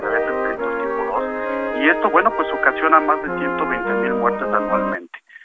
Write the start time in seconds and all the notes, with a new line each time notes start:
0.00 D#3 A#3 G4 D#5
0.27 C4
0.55 A#3 C#4 F4 C#5
0.84 G4
1.14 C4 D#4 G#4 C5
1.43 C#4
1.71 D#4 A#4
2.13 D#3
2.29 G4
3.25 F3 C4 F4 G#4
3.81 G3 A#3 A#4
4.10 D#4
4.38 G#3 C5
4.65 G3 C4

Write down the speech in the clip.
diabetes mellitus tipo 2 y esto, bueno, pues ocasiona más de 120 mil muertes anualmente.